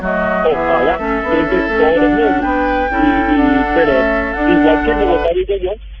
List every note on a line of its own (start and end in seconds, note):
0.00 0.48 F#3
0.00 0.49 A3
0.00 0.49 F#4
0.00 0.48 D#5
0.48 0.98 E3
0.48 0.97 B3
0.48 0.98 G#4
0.48 1.92 E5
0.98 1.22 A3
0.98 1.23 C#4
0.98 2.42 A4
1.23 1.45 B3
1.23 1.48 D4
1.45 1.68 C#4
1.45 1.69 E4
1.68 1.92 A3
1.68 1.92 C#4
1.92 2.88 D4
1.92 2.19 D4
1.92 2.41 F#5
2.19 2.43 C#4
2.41 2.90 B3
2.41 2.90 B4
2.41 3.37 G5
2.90 3.35 C#4
2.90 3.38 E4
2.90 5.06 A4
3.35 3.83 D4
3.35 3.86 D4
3.35 3.85 F#5
3.85 4.35 A3
3.85 4.33 C#4
3.85 4.33 E5
4.33 5.28 D4
4.33 4.83 D4
4.33 5.28 F#5
4.84 5.28 D3
5.06 5.28 B4